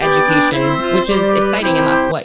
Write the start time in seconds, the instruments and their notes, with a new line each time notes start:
0.00 bassoon B3, clarinet G4, oboe D5, flute G5
0.26 clarinet D4
0.50 bassoon C4, clarinet E4, oboe C5, flute E5
0.79 clarinet F4
1.06 bassoon G3, clarinet G4, flute D5
1.36 oboe B4
1.58 bassoon C3, clarinet E4, oboe G4, flute C5